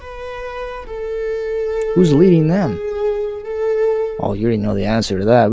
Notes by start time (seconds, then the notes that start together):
0.00 B4
0.86 A4
2.59 G#4
3.44 A4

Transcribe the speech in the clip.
Who's leading them? Oh, you already know the answer to that.